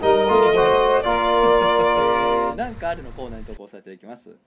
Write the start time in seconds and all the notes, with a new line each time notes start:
0.00 G3 D#4 A#4 D#5
0.28 A3 F4
0.53 F#4 C5
1.02 A#3 F4 A#4 D5